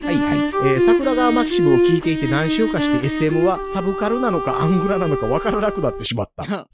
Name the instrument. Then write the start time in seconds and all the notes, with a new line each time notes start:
viola
0.02 D4
0.52 G4
0.75 F4
1.01 D#4
1.49 F4
2.03 D#4
2.75 D4
3.03 D#4
3.28 F4
3.54 G4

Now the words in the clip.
はい、はい。えー桜川マキシムを聞いていて何週かして SM はサブカルなのかアングラなのかわからなくなってしまった。